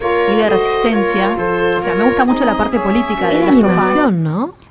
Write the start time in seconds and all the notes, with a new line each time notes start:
0.00 A#3 F4 A#4 C#5
0.46 A3 F#4 C5 D#5
0.89 A#3 F4 A#4 C#5
1.36 F3 A4 C5
1.81 A#3 A#4 C#5
2.25 C4 D#4 G#4 D#5
2.71 C#4 E5
3.17 A#3 F#4
3.62 B3 D5